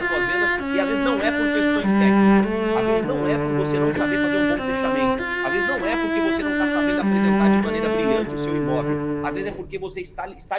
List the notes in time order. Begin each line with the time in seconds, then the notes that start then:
0.00 F4
0.59 C#4
1.21 D4
1.83 G3
2.44 A3
3.03 D3
3.97 D4
4.58 C4
5.18 F4
5.80 E4
6.41 D4
7.02 G3
7.63 A3
8.25 D3